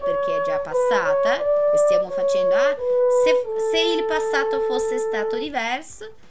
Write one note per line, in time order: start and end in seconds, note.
0.00 0.68 C#5
0.71 1.02 B4
1.02 1.37 C#5
1.38 2.07 D5
2.07 2.76 C#5
2.77 3.44 B4
3.44 5.51 A4